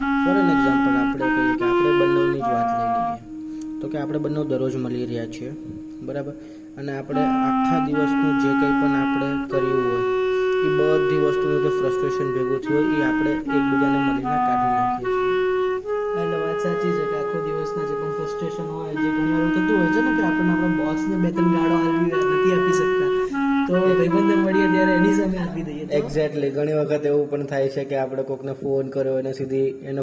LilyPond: \new Staff \with { instrumentName = "clarinet" } { \time 4/4 \tempo 4 = 76 cis'4. dis'8 f'4 ais4 | dis'1~ | dis'4 c'4 cis'2 | fis'1 |
dis'4 cis'4 b4 fis'4 | gis'1 | dis'2. e'4 | fis'4. cis'8 fis'8 e'8 dis'4 | }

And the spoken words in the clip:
ફોર એન એક્ઝામ્પલ આપણે કહીએ કે આપણે બંનેની જ વાત લઈ લઈએ. તો કે આપણે બંને દરરોજ મળી રહ્યા છીએ, બરાબર? અને આપણે આખા દિવસનું જે કંઈ પણ આપણે કર્યું હોય એ બધી વસ્તુનું જે ફ્રસ્ટ્રેશન ભેગું થયું હોય એ આપણે એકબીજાને મળીને કાઢી નાખીએ છીએ. એટલે વાત સાચી છે કે આખો દિવસના જે પણ ફ્રસ્ટ્રેશન હોય, જે ઘણી વાર એવું થતું હોય છે ને કે આપણને આપણા બોસને બે ત્રણ ગાળો આલવી નથી આપી શકતા. તો ભાઈબંધો મળીએ ત્યારે એની સામે આપી દઈએ. એક્ઝેક્ટલી ઘણી વખત એવું પણ થાય છે કે આપણે કોકને ફોન કર્યો અને સીધી એનો